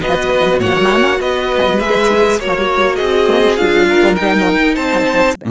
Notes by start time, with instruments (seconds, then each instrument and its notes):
0.00 cello B3, viola F#4, violin B4 D#5
0.59 cello A#3, violin C#5 F#5
1.19 cello B3, violin B4 D#5
1.79 cello G#3, viola G#4, violin E5
2.39 cello A#3, viola F#4, violin C#5
2.95 cello C4, violin G#4 D#5
3.55 cello D4, viola F4, violin F5
3.89 violin A#4
4.15 viola D#4, cello D#4, violin G5
4.75 cello C4, violin C5 A5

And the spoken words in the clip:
Herzberg, en la germana, mm -hmm. kaj ni decidis farigi kromŝildojn bonvenon al Herzberg,